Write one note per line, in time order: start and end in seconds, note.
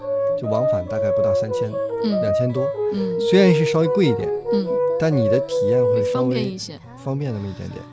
0.00 0.42 C#5
0.43 0.85 D#5
0.86 1.48 C#5
1.48 1.69 B4
1.70 1.89 C#5
1.89 2.09 A#4
2.09 2.51 D#5
2.53 2.74 C#5
2.74 2.96 G#4
2.96 3.81 A#4
3.82 4.02 B4
4.02 4.19 A#4
4.19 4.40 G#4
4.44 4.64 A#4
4.64 5.06 B4
5.09 5.48 C#5
5.48 6.33 B4